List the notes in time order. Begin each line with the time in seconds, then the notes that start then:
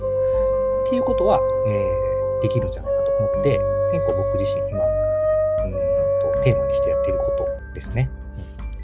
0.00 C5
2.83 C#5
4.72 D#5
5.71 C#5